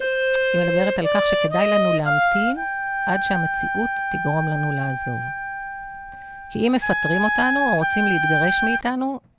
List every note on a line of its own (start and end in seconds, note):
0.00 1.01 C5
1.03 1.50 D5
1.50 2.00 D#5
2.04 2.54 F5
2.54 6.80 G5
6.80 7.80 G#5
7.80 8.81 G5